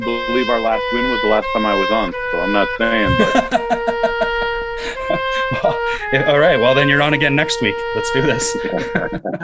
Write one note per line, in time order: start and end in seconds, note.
0.00 0.71 C5
0.71 1.41 B4
1.41 2.11 C5
2.12 2.79 B4
2.79 3.49 C5
3.55 4.95 A#4
4.95 5.63 C5
5.63 5.98 A#4
5.99 6.34 G#4
6.34 7.05 C5
7.07 9.18 A#4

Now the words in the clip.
believe our last win was the last time I was on, so I'm not saying, but. well, all right. Well, then you're on again next week. Let's do this.